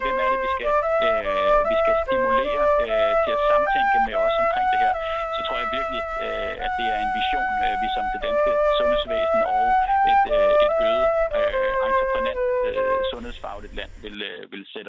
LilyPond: \new Staff \with { instrumentName = "flute" } { \time 4/4 \tempo 4 = 146 c''4. d''8 e''4 d''4 | e''4 c''4 d''4 e''4 | d''4 g''4 e''4 fis''4 | e''1 |
fis''1 | d''2 e''4 fis''4 | g''4 d''4 e''4. d''8 | c''2 b'4 c''4 | }